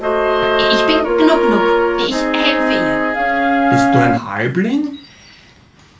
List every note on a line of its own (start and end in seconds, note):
0.00 1.05 A3
0.00 1.04 F#4
0.00 1.03 C5
0.00 1.04 D#5
1.03 2.09 A#3
1.03 2.08 F4
1.03 2.08 A#4
1.03 2.09 C#5
2.08 3.14 C4
2.08 3.13 D#4
2.08 4.18 G#4
2.08 3.14 D#5
3.14 4.18 C#4
3.14 4.18 F5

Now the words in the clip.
Ich bin Gnuck Gnuck. Ich helfe ihr. Bist du ein Halbling?